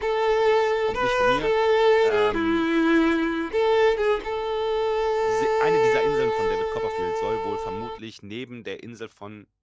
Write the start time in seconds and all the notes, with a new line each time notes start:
0.01 A4
0.94 B4
1.41 A4
2.11 G#4
2.34 E4
3.52 A4
3.97 G#4
4.24 A4